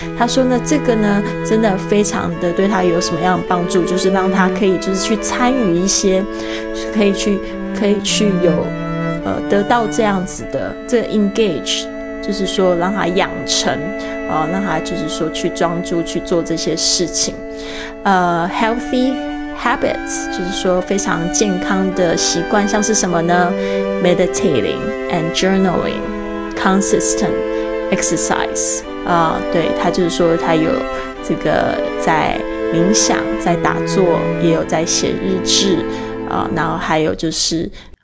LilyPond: <<
  \new Staff \with { instrumentName = "violin" } { \time 4/4 \tempo 4 = 52 b'2 cis''4 d''4 | e''8 d''8 cis''2 d''8 e''8 | fis''4 e''2.~ | e''1 |
fis''4 g''4 fis''4 g''4 | d''4 e''2 c''4~ | c''4 d''4 e''4 d''4 | c''4 b'4 a'2 | }
  \new Staff \with { instrumentName = "violin" } { \time 4/4 gis'2 a'2 | b'4 a'2.~ | a'1~ | a'1~ |
a'2. g'4 | b'4 c''4 b'4 a'4~ | a'4 g'2~ g'8 gis'8 | a'4 gis'4 e'2 | }
  \new Staff \with { instrumentName = "viola" } { \time 4/4 e'2. fis'4 | e'2. d'4~ | d'4 cis'2.~ | cis'1 |
d'4 e'4 d'2 | g'2 e'2~ | e'4 d'4 c'4 d'4 | e'4. d'8 c'2 | }
  \new Staff \with { instrumentName = "cello" } { \time 4/4 e2 a4 gis8 fis8 | gis4 a4. g8 f8 e8 | d4 a2.~ | a1 |
d'4 cis'4 d'4 b4 | g4 c'4 gis4 a4~ | a4 b4 c'4 b4 | a4 e4 a,2 | }
>>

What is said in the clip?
他说呢，这个呢，真的非常的对他有什么样的帮助，就是让他可以就是去参与一些，可以去可以去有。呃，得到这样子的这 engage，就是说让他养成啊，让他就是说去专注去做这些事情。呃，healthy habits，就是说非常健康的习惯，像是什么呢？Meditating and journaling，consistent exercise 啊，对他就是说他有 这个在冥想，在打坐，也有在写日志啊，然后还有就是。